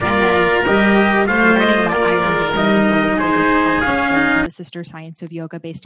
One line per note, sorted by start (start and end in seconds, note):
0.00 0.64 A#3
0.00 0.64 F4
0.00 1.28 A#4
0.00 0.63 D5
0.66 1.27 G3
0.66 1.25 G4
0.66 1.26 D#5
1.25 1.91 A3
1.25 2.52 F4
1.25 1.92 C5
1.25 1.58 F5
1.59 1.88 D#5
1.88 2.23 A#3
1.88 3.16 A#4
1.88 2.51 D5
2.24 2.55 G#3
2.55 3.15 G3
2.55 3.83 D#4
2.55 3.19 D#5
3.15 3.79 G#3
3.15 4.43 G#4
3.15 3.81 C5
3.81 4.14 C#4
3.81 4.46 C#4
3.81 4.44 F5
4.14 4.46 D#4